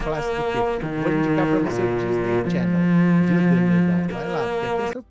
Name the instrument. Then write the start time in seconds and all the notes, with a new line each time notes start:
cello
0.00 A#3
0.82 D#3
1.68 A#2
2.44 F3
4.11 A#3